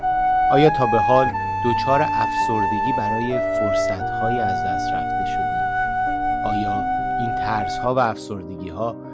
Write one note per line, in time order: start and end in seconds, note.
0.00 0.65 F#5
0.65 1.31 G#5
1.32 3.30 A5
3.30 3.96 E5
3.97 7.88 F#5